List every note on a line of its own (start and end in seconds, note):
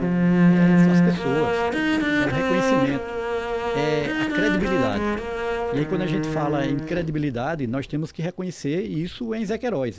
0.00 1.15 F3
1.16 1.72 A#3
1.72 2.00 D#4
2.00 2.29 D4
2.30 2.88 C4
2.90 4.05 A#3
4.06 4.30 D#4
4.30 4.59 D4
4.63 4.92 C4
4.93 5.18 G#3
5.18 5.75 A#3
5.80 6.95 D#3